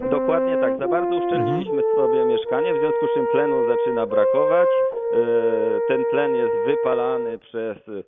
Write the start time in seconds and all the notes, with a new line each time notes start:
0.00 C4
0.82 F4
1.65 A4
2.45 A#4
4.09 C5
4.92 A#4